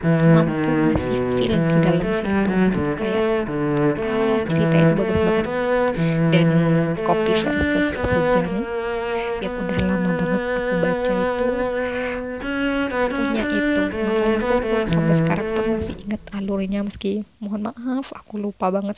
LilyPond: \new Staff \with { instrumentName = "cello" } { \time 4/4 \tempo 4 = 121 e4 dis4 b,4 e4 | a8 g8 fis8 d8 a4 d4 | a4 e4 a4 b4 | e2 a4 d'4 |
b4 ais2 b4~ | b1~ | b4 cis'4 b8 cis'8 d'4 | a4 b8 a8 e4 a4 | }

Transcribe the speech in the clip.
mampu ngasih feel di dalam situ. Itu tuh kayak ah cerita itu bagus banget. Dan kopi versus hujan yang udah lama banget aku baca itu punya itu. Makanya aku tuh sampai sekarang pun masih inget alurnya meski mohon maaf aku lupa banget